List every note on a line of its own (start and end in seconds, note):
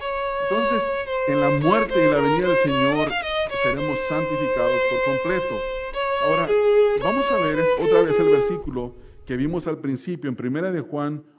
0.00 1.06 C#5
1.06 1.60 C5
1.61 1.88 C#5
1.89 2.14 C5
2.14 2.42 A#4
2.43 2.68 C5
2.68 2.95 C#5
2.95 3.08 D#5
3.09 3.22 F5
3.22 3.49 D#5
3.49 3.76 C#5
3.76 5.93 C5
5.93 6.47 C#5
6.47 7.00 G#4
7.00 7.53 C#5
7.53 7.80 B4
7.83 8.08 A4
8.08 8.62 G#4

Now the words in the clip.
Entonces, en la muerte y en la venida del Señor seremos santificados por completo. Ahora, vamos a ver otra vez el versículo que vimos al principio en Primera de Juan